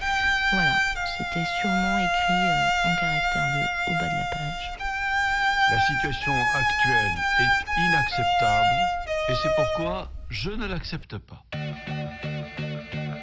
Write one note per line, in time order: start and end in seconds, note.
0.00 0.95 G5
0.95 4.76 F5
4.79 6.20 G5
6.20 7.16 G#5
7.16 7.63 G5
7.66 8.11 G#5
8.11 9.06 F5
9.06 10.01 D#5